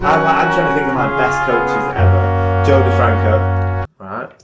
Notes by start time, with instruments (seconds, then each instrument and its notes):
0.00 tuba F#3, saxophone C#4, oboe F#4, flute A#4
0.96 tuba C#3, oboe F4, flute G#4
1.47 saxophone B3
1.92 tuba F#2, saxophone A#3, oboe C#4, flute F#4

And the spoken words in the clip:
I, like, I'm trying to think of my best coaches ever. Joe DeFranco. Right.